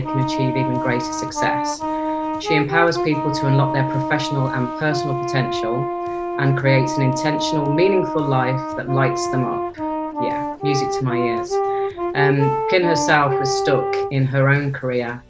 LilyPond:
\new Staff \with { instrumentName = "saxophone" } { \time 4/4 \tempo 4 = 136 dis'2. d'4 | dis'4. gis'8 g'8 f'8 dis'4~ | dis'2. f'4~ | f'2. dis'4~ |
dis'1 | f'2 dis'4 d'4 | g'4 f'4 g'4 f'8 g'8 | a'4 d'4 g'2 | }